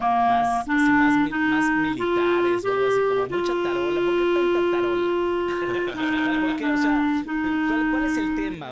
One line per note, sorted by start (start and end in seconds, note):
0.00 0.65 A#3
0.66 1.29 D4
1.29 1.95 D#4
1.98 2.62 F4
2.62 3.28 G4
3.29 5.93 F4
5.93 6.59 D#4
6.59 7.24 D4
7.24 8.54 D#4